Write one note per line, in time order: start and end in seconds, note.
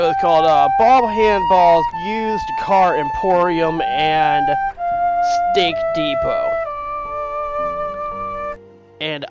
0.00 0.95 G5
0.95 1.90 A#5
1.91 3.77 A5
3.77 4.72 G5
4.77 5.69 F5
5.69 6.65 E5
6.65 8.55 D5